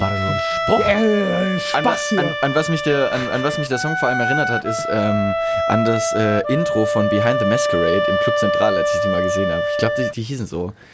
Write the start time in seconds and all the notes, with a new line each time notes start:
0.00 E5
0.92 D5
3.70 F#5
4.63 E5
6.43 D5